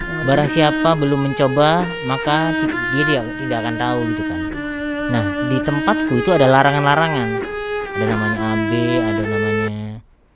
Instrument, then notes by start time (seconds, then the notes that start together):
cello
0.00 F4
0.46 D#4
0.89 G#4
1.83 A#4
2.24 D#4
2.72 F4
3.16 D#4
4.53 D4
5.64 D#4
6.08 G#4
6.51 G4
7.43 G#4
7.86 G4
8.13 F4
8.36 E4
9.24 A4